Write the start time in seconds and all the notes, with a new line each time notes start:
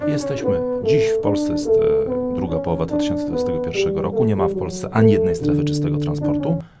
0.00 D4
0.20 C#4
0.44 B3
0.83 A3
1.23 D4
1.65 A3
2.06 B3
2.47 C#4
2.90 D4
3.32 B3
3.73 G3
4.12 A3
4.37 G3
4.54 F#3
4.96 A3
5.41 D3
6.20 D4
6.39 C#4